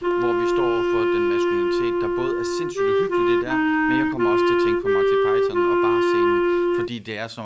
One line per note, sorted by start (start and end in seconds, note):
0.01 2.75 F4
2.75 3.09 G4
3.09 3.43 F4
3.45 4.14 D#4
4.15 4.82 F4
4.82 5.51 G4
5.51 6.88 F4